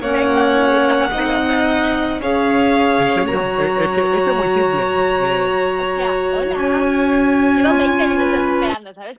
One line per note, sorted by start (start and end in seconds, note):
0.00 1.09 A#3
0.00 1.11 C#4
0.00 1.09 C#5
0.00 2.21 F#5
1.11 2.20 C4
1.11 2.21 D#4
1.11 2.20 D#5
2.20 3.29 C#4
2.20 3.27 G#4
2.20 8.17 C#5
2.20 3.27 F5
3.27 6.55 F#3
3.27 7.64 F#4
3.27 6.54 A#5
6.55 8.73 C#4
6.55 8.75 G#5
7.66 8.75 F4
8.17 8.71 B4